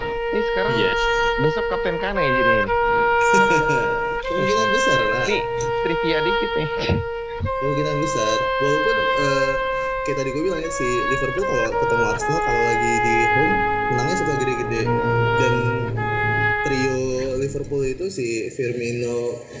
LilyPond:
\new Staff \with { instrumentName = "oboe" } { \time 4/4 \tempo 4 = 113 ais'1 | c''4 ais'2. | c''2 ais'2~ | ais'2 c''2~ |
c''1 | cis''4. c''8 ais'4 gis'4~ | gis'1 | ais'2 gis'2 | }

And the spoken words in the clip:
Ini sekarang Yes. besok Kapten Kane jadi ini. kemungkinan besar lah Nih trivia dikit nih. kemungkinan besar. Walaupun eh, kayak tadi gue bilang ya si Liverpool kalau ketemu Arsenal kalau lagi di home menangnya suka gede-gede dan trio Liverpool itu si Firmino